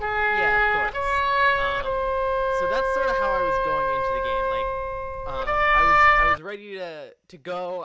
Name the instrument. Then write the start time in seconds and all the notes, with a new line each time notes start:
oboe
0.00 G#4
0.93 C#5
1.83 C5
5.46 D5